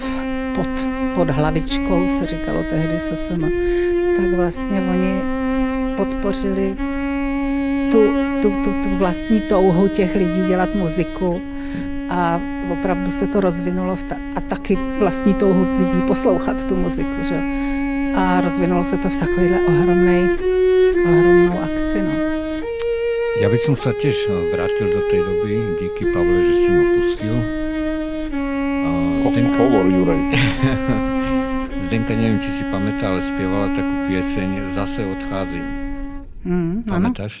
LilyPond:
\new Staff \with { instrumentName = "viola" } { \time 4/4 \tempo 4 = 53 c'4. cis'8 dis'4 f'4 | c'2 cis'2 | dis'2 cis'2~ | cis'4 c'2 cis'4~ |
cis'4 f'4 fis'8 f'8 dis'4 | ais'4 gis'2 f'4 | dis'4 cis'2 c'4 | cis'1 | }